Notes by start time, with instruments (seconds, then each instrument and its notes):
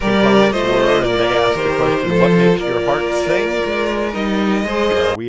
0.00 cello G3, viola G4, violin A#4 D5
0.51 cello A3, viola F4, violin C5 D#5
1.02 cello A#3, violin A#4 D5
1.54 cello D#3, viola G4, violin C5
2.03 cello F3, viola F4
2.10 violin A4
2.57 cello A#3, violin A#4 D5
3.65 cello G#3
4.13 cello G3, viola D#4, violin D#5
4.64 cello G#3, viola G#4, violin C5
4.93 cello A#3